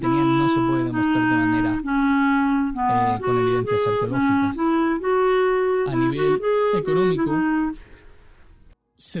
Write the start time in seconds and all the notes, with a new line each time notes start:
0.00 E4
0.90 D#4
1.82 C#4
2.73 B3
3.19 F#4
3.63 G#4
4.08 C#4
4.54 E4
4.99 F#4
5.89 E4
6.14 F#4
6.39 G#4
6.82 F#4
7.15 E4
7.26 D#4